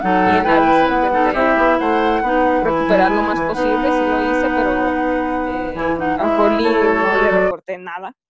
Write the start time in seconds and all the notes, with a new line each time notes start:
0.00 F#3 D#4 A4 F#5
0.43 E3 E4 B4 G5
0.88 B3 F#5
1.10 D#4 A4
1.33 C4 E4 G4 E5
1.57 B3
1.78 A3 C5 F#5
2.22 B3 D#4 B4
2.62 E3 E4 G#5
2.88 F#3
3.08 G#3
3.35 E3
3.52 B3 D#4 F#5
5.74 E3 E4 G#5
5.96 D#4 F#5
6.17 G#3 E4 E5
6.62 A3 A4 C#5
7.06 G#3 F#4
7.30 F#3 D5